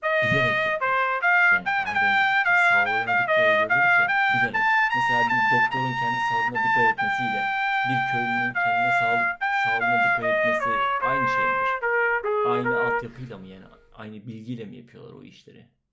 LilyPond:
\new Staff \with { instrumentName = "trumpet" } { \time 4/4 \tempo 4 = 147 dis''2 c''4 f''4 | g''8 gis''16 g''4~ g''16 f''4 g''8 f''8 | dis''4 f''4 g''4 a''4 | ais''4 a''4 ais''2 |
a''4 g''2.~ | g''4 f''2 g''4 | f''4 dis''4 cis''4 c''4~ | c''4 ais'4 gis'4 ais'4 | }